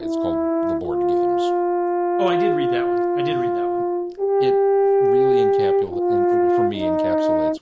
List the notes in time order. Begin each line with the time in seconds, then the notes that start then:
0.00 E4
0.83 F4
4.17 G4
5.90 F4
6.72 D#4